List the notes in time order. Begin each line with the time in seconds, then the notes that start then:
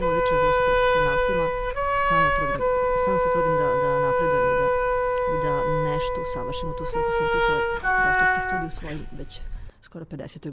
0.00 B4
1.74 C#5
2.58 B4
6.92 A#4
7.83 F#4